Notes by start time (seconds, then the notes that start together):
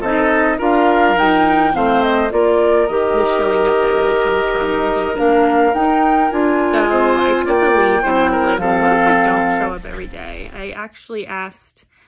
0.00 C4 D#4 A4 D#5
0.58 D4 F4 A#4 F5
1.16 D#4 G5
1.72 A3 C4 C5 F5
2.02 D#5
2.30 A#3 F4 A#4 D5
2.87 D#3 G4 D#5
4.60 D#4
5.15 A#3 D4 F5
5.73 D#4 G5
6.30 D4 F4 G#5
6.89 C4 C5
7.45 A#3 D5 G5
8.01 C4 E4 C5
8.31 A#4
8.57 F3 C4 A4 F5